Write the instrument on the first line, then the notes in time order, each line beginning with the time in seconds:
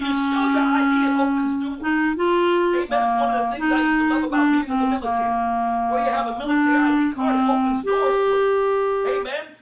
clarinet
0.00 C#4
1.80 D#4
2.16 F4
2.87 A#3
3.57 D#4
4.28 D4
4.65 C4
5.01 A#3
6.44 D4
7.14 C4
7.83 G4